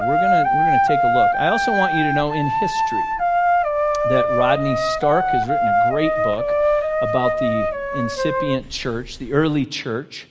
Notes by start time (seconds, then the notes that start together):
0.00 F5
0.44 G5
0.88 F5
1.32 G5
2.29 A5
3.19 F5
3.63 D5
4.53 D#5
4.99 F#5
5.47 F5
5.90 D#5
6.37 D5
6.80 D#5
7.71 C#5
8.16 C5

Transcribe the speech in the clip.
We're going we're going to take a look. I also want you to know in history that Rodney Stark has written a great book about the incipient church, the early church.